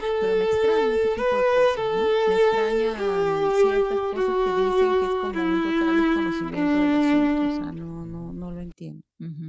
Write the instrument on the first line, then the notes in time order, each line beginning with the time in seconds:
violin
0.00 A4
1.17 B4
1.76 A4
2.98 G4
4.15 F#4
5.33 E4
6.53 D4